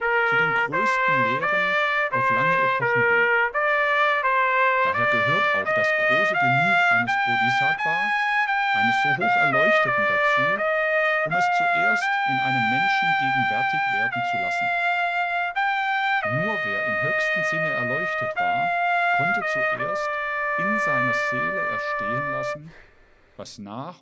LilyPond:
\new Staff \with { instrumentName = "trumpet" } { \time 4/4 \tempo 4 = 85 ais'4 c''4 d''4 c''4 | ais'4 d''4 c''4 d''4 | dis''4 f''4 g''4 gis''4 | g''4 f''8 dis''8 d''4 dis''4 |
f''4 g''2. | f''2 g''4 dis''4~ | dis''2 f''4. dis''8 | d''1 | }